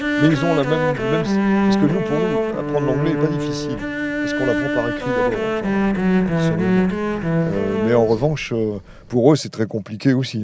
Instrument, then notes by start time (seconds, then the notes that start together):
cello
0.00 D4
0.34 C#4
0.63 B3
0.97 A3
1.25 G3
1.92 A3
2.54 D3
3.78 D4
5.00 B3
5.34 A3
5.64 G3
5.96 F#3
6.28 E3
6.58 F#3
6.90 G#3
7.22 E3
7.55 A3